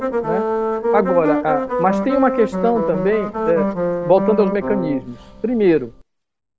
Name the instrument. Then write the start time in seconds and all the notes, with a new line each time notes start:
bassoon
0.00 C4
0.11 A#3
0.22 A3
0.81 A#3
1.04 C4
1.22 D4
1.46 C4
1.68 B3
1.85 G3
2.07 C4
2.51 F#3
2.73 E3
2.91 F#3
3.10 G#3
3.33 A3
3.54 G3
3.74 F3
4.14 G3
4.60 C3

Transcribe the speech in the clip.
Né? Agora, mas tem uma questão também, voltando aos mecanismos. Primeiro,